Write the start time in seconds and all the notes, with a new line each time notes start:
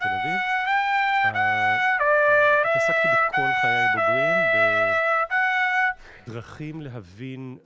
0.00 F#5
0.66 G5
1.34 F#5
1.99 D5
2.64 E5
3.32 F#5
3.97 E5
5.29 F#5